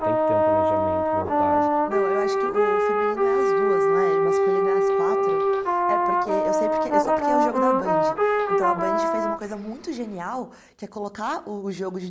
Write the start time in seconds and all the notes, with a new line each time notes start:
0.00 D#4
1.28 D4
1.90 G4
2.53 G#4
3.16 G4
5.65 F4
6.27 D#4
6.89 D4
7.06 D#4
7.20 D4
7.52 C4
7.84 D#4
8.17 G#4
8.47 G4
8.62 F4
8.77 E4